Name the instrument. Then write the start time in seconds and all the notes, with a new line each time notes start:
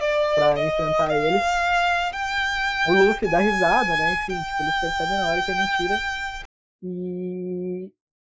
violin
0.00 D5
0.56 D#5
1.09 F5
2.12 G5
3.23 G#5
4.29 G5